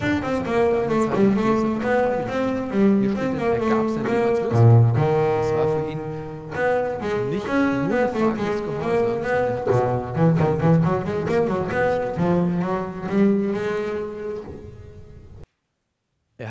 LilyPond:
\new Staff \with { instrumentName = "double bass" } { \time 4/4 \tempo 4 = 133 d'8 c'8 ais4 a8 g8 a4 | b4 c'4 g4 c'8 ais8 | a4 ais4 ais,4 dis4~ | dis2~ dis8 b4 gis8~ |
gis8 cis'4 b8 a8 gis4 ais8~ | ais8 b4 b,4 e8 dis8 e8 | fis8 gis8 ais8 fis8 b4 f4 | fis4 g4 gis2 | }